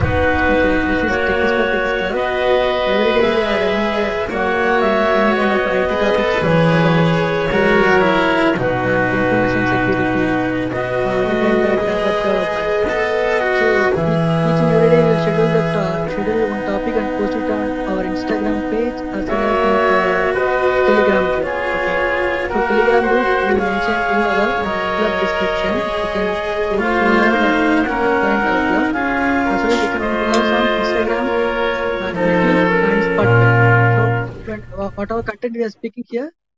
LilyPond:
<<
  \new Staff \with { instrumentName = "clarinet" } { \time 4/4 \tempo 4 = 56 b'4 cis''4 dis''4 e''4 | fis''8 e''8 dis''4 cis''2 | b'2 dis''2~ | dis''4 e''2 fis''4~ |
fis''2 e''4 dis''4 | cis''4 fis''4 f''4 dis''4~ | dis''4 f''4 fis''4 f''4 | dis''4 cis''4 c''8 ais'4. | }
  \new Staff \with { instrumentName = "oboe" } { \time 4/4 fis'2 b'2 | cis''4. b'4. ais'4 | fis'2 b'2~ | b'1~ |
b'2 cis''4 b'4 | gis'4 ais'8 c''8 cis''2~ | cis''4 c''4 ais'4 gis'8 ais'8 | c''4 ais'4 a'4 f'4 | }
  \new Staff \with { instrumentName = "cello" } { \time 4/4 dis'4 fis'2 gis'4 | fis'4. gis'16 a'16 gis'4 fis'8 e'8 | dis'2 fis'4 gis'4 | a'8 fis'8 gis'2 dis'4~ |
dis'2 fis'2 | f'4 fis'4 gis'4 ais'4 | gis'4 f'8 dis'8 cis'8 dis'8 f'4~ | f'2 dis'8 cis'4. | }
  \new Staff \with { instrumentName = "double bass" } { \time 4/4 b4 ais4 b4 gis4 | ais4 b4 e4 fis4 | b,2 b8 a8 gis4 | b4 e2 b4~ |
b2 ais4 b4~ | b4 ais4 gis4 fis4 | gis4 a4 ais8 c'8 cis'4 | a4 ais4 f4 ais,4 | }
>>